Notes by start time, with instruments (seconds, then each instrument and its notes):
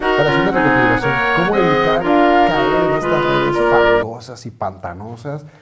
0.00 bassoon D#4, clarinet F#4, oboe A#4, flute F#5
0.24 bassoon C#4, clarinet F4
0.51 bassoon C4, clarinet D#4, oboe G#4
0.99 bassoon A#3, clarinet A#4, oboe C#5
1.51 bassoon C4, clarinet G#4, oboe D#5
1.99 bassoon D4, clarinet F4, oboe A#4
2.07 flute F5
2.49 bassoon D#4, clarinet F#4, flute D#5
3.00 bassoon G#3, clarinet F4, oboe B4
3.53 bassoon A#3, oboe A#4, flute D5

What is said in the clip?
para hacer una recapitulación, ¿cómo evitar caer en estas redes fangosas y pantanosas?